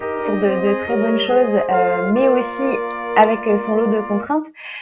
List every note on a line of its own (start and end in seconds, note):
0.00 0.20 D#4
0.00 0.63 G4
0.00 0.42 A#4
0.00 1.72 D#5
0.22 0.43 D4
0.43 0.86 C4
0.43 0.86 C5
0.66 0.86 G#4
0.86 1.29 G3
0.86 1.28 A#4
0.86 1.29 C#5
1.28 1.72 G#3
1.28 1.71 G#4
1.28 2.13 C5
1.71 2.14 A3
1.71 4.27 F4
1.71 2.14 F5
2.13 4.27 A#4
2.13 4.27 D5
2.19 4.27 A#3